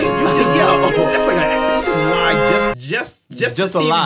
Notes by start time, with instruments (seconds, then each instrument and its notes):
0.00 cello C#3, trombone F4, violin G#4 C#5
0.92 cello C4, trombone D#4, violin D#5
1.38 violin A#4
1.82 cello A#3, trombone G#4, violin C5 F5
2.31 cello G#3